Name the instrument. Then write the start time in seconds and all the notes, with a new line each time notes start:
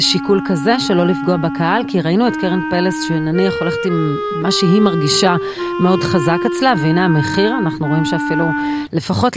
clarinet
0.00 C#4
2.22 D#4
3.32 A#4
3.88 G#4
4.43 G4
5.55 F4
6.67 D#4
7.79 D4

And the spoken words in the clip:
שיקול כזה שלא לפגוע בקהל? כי ראינו את קרן פלס שנניח הולכת עם מה שהיא מרגישה מאוד חזק אצלה, והנה המחיר, אנחנו רואים שאפילו, לפחות